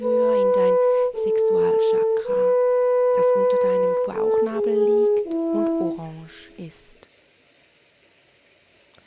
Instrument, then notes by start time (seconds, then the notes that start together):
horn
0.00 B4
1.14 A4
2.24 B4
4.13 A4
4.51 G#4
5.25 E4